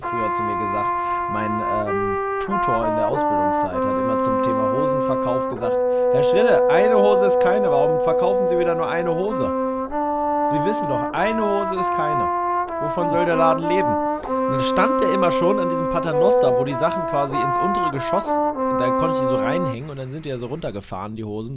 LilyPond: \new Staff \with { instrumentName = "trombone" } { \time 4/4 \tempo 4 = 97 f'2. g'4 | f'8 dis'8 d'4 c'2~ | c'4 b2.~ | b2. c'4 |
d'2 e'4 f'4~ | f'8 e'8 d'8 c'8 d'4 c'4~ | c'2 b4 e'4 | f'4 e'8 d'8 c'2 | }